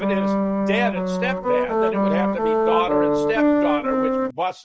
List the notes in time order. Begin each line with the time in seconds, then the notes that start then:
0.00 G3
0.94 F#3
1.42 B3
1.68 A3
1.92 G3
2.36 A3
2.86 D3
3.34 D4
3.82 C4